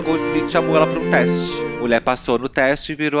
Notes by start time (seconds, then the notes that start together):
0.00 A#2 D4 F4 A#4
0.50 E3 C4 G4 C5
0.98 F3 F4 A4
1.47 D3 A#3 A#4